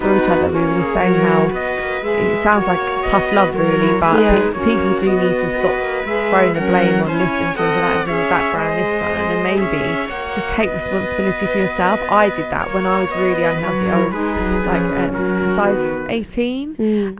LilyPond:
<<
  \new Staff \with { instrumentName = "trumpet" } { \time 4/4 \tempo 4 = 119 b'4 cis''2 dis''4 | e''4 cis''4 dis''4 cis''4 | b'4 cis''4 dis''2 | e''4 fis''4 gis''4 fis''4 |
e''4 dis''2 e''4 | fis''4 dis''2.~ | dis''4 cis''4 dis''4 cis''4 | b'2 ais'4 b'4 | }
  \new Staff \with { instrumentName = "viola" } { \time 4/4 fis'4. gis'8 ais'4 b'4~ | b'4 cis''4. b'8 ais'4 | gis'4 fis'2 b'4~ | b'4 ais'4 c''16 cis''8. dis''4 |
cis''4 c''2 cis''4~ | cis''4 b'2.~ | b'4 cis''4. b'4 ais'8 | gis'2 fis'2 | }
  \new Staff \with { instrumentName = "saxophone" } { \time 4/4 dis'4 cis'4 fis'2 | gis'4 fis'2~ fis'8 e'8 | dis'4 cis'4 b4 fis'4 | gis'4 cis'4 e'4 a'4 |
gis'1 | fis'1~ | fis'2.~ fis'8 e'8 | dis'4 cis'2 b4 | }
  \new Staff \with { instrumentName = "cello" } { \time 4/4 b4 ais4 fis4 b8 ais8 | gis4 ais4 b4 fis4 | gis4 ais4 b4. ais8 | gis4 fis4 cis'4 c'4 |
cis'4 gis2 cis'4 | ais4 b2.~ | b4 ais4 b4 fis4 | gis8 fis8 f8 cis8 fis4 dis4 | }
>>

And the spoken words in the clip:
saw each other, we were just saying how it sounds like tough love, really, but Yeah. pe- people do need to stop throwing the blame on this influencer, that influencer, that brand, this brand, and maybe just take responsibility for yourself. I did that when I was really unhealthy. I was like um, size eighteen, Mm.